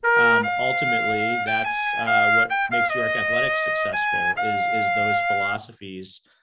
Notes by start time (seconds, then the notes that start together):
0.03 A#4
0.43 F5
1.46 G5
1.64 G#5
2.06 F5
2.49 G5
2.71 F5
2.89 D#5
3.92 G#5
4.36 F5